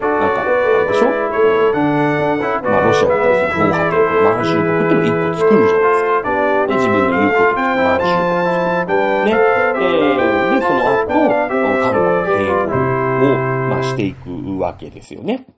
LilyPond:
<<
  \new Staff \with { instrumentName = "trumpet" } { \time 4/4 \tempo 4 = 137 d''2. cis''4 | fis''2 d''4 e''4~ | e''8 d''8 c''4 b'2~ | b'16 c''2 d''4 e''8.~ |
e''16 f''4 g''4 a''4.~ a''16~ | a''16 g''4 f''4 e''8 f''8 g''8.~ | g''16 a''4 g''8 f''8 e''4 d''8.~ | d''4 c''2. | }
  \new Staff \with { instrumentName = "horn" } { \time 4/4 a'4 b'2 a'4~ | a'2 b'2 | a'8 gis'8 a'4 gis'2~ | gis'16 a'2 g'4.~ g'16~ |
g'16 a'4 c''2~ c''8.~ | c''16 b'4 c''2~ c''8.~ | c''4~ c''16 d''4 c''4.~ c''16 | b'4 g'2. | }
  \new Staff \with { instrumentName = "trombone" } { \time 4/4 fis'2 e'2 | d'4. e'8 fis'4 b4 | e'1~ | e'4~ e'16 f'4 d'4 c'8.~ |
c'8. f'4 e'8 f'4 e'8.~ | e'16 d'4 a'4 g'4.~ g'16~ | g'16 f'8 e'8 d'4 g'4 a'8. | g'8 f'8 e'2. | }
  \new Staff \with { instrumentName = "tuba" } { \time 4/4 d'8 cis'8 b8 a8 gis4 a4 | d4 d'8 cis'8 b8 a8 gis8 fis8 | e4 a4 e2~ | e16 a2 b4 c'8.~ |
c'16 a4 c'4 f4.~ f16~ | f16 g4 a8 b8 c'8 d'8 e'8.~ | e'16 f'8 a8 b4 c'4 f8. | g4 c2. | }
>>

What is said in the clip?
なんか、あれでしょ？うん、まあ、ロシアに対する防波堤、この満州国ってのを一個作るじゃないですか。で、自分の言うこと聞く満州国作る。ね。えー、で、その後、韓国併合を、まあ、していくわけですよね。